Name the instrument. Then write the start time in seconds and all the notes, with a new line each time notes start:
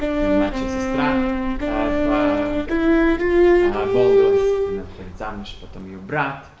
viola
0.00 D4
0.51 C4
1.60 D4
2.68 E4
3.19 F4
3.73 G4